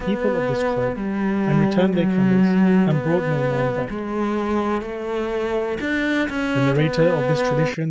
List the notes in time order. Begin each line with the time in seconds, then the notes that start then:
0.00 B3
0.95 G3
1.94 F#3
2.91 B3
3.89 G#3
4.81 A3
5.80 D4
6.29 C#4
6.76 B3